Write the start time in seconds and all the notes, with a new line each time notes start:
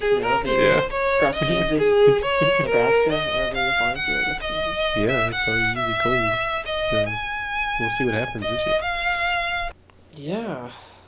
0.00 G#4
0.21 A#4
0.45 C5
0.90 C#5
1.33 D#5
1.78 G#4
2.22 C#5
2.66 A#4
3.09 D#5
3.54 F5
3.95 F#5
4.40 D#5
5.08 E5
5.31 F#5
5.75 E5
6.65 D#5
7.06 G#5
8.41 D#5
8.81 F5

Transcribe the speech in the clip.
snow maybe Yeah, across Kansas, Nebraska, wherever you're flying through. I guess Kansas. yeah, it's always usually cold. So we'll see what happens this year. Yeah,